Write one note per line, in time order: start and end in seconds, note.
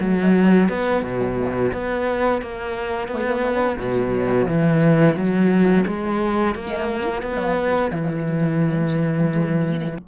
0.00 0.69 F#3
0.69 1.02 B3
1.02 1.71 B2
1.72 2.41 B3
2.41 3.08 A#3
3.08 3.76 B3
3.78 4.47 B2
4.47 5.15 E3
5.15 5.84 F#3
5.87 6.55 G#3
6.55 7.22 A#3
7.22 7.91 B3
7.92 9.98 E3